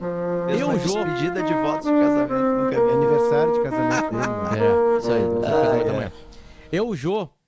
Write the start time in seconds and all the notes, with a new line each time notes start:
0.00 F3
0.94 F4
1.37 D#4
1.83 D4
2.28 C4
2.74 A#3
3.70 D#4
4.11 G#3
4.58 A#3
5.00 A#2
5.48 D#3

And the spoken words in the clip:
Fez eu, uma Jô... despedida de votos de casamento, nunca vi. É aniversário de casamento dele, né? É, isso aí, aniversário ah, de casamento é. amanhã. Eu, Jô,